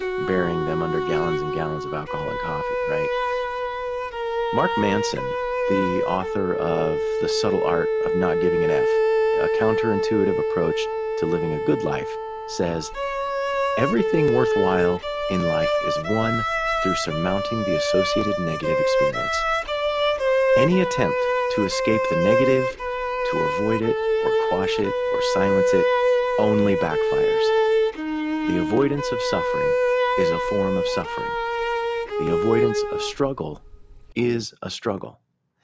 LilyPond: \new Staff \with { instrumentName = "violin" } { \time 4/4 \tempo 4 = 58 fis'2 b'2 | ais'4 b'4 a'2~ | a'1~ | a'8 cis''4 a'4 d''4 e''8~ |
e''8 d''4. c''8 e''8 d''8 c''8 | b'4 c''4 b'4 a'4 | b'2 a'4 dis'4 | b'2 ais'4 gis'4 | }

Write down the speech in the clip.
burying them under gallons and gallons of alcohol and coffee, right? Mark Manson, the author of The Subtle Art of Not Giving an F, a counterintuitive approach to living a good life, says everything worthwhile in life is won through surmounting the associated negative experience. Any attempt to escape the negative, to avoid it, or quash it or silence it only backfires. The avoidance of suffering is a form of suffering. The avoidance of struggle is a struggle.